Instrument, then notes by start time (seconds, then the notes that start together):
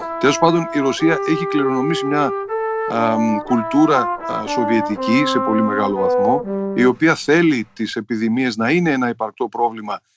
trombone
0.00 E4
0.99 G4
2.48 A4
2.95 D4
3.47 E4
3.94 F4
4.19 E4
4.44 D4
4.95 C4
5.94 B3
6.43 G3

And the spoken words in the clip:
Τέλος πάντων η Ρωσία έχει κληρονομήσει μια κουλτούρα σοβιετική σε πολύ μεγάλο βαθμό η οποία θέλει τις επιδημίες να είναι ένα υπαρκτό πρόβλημα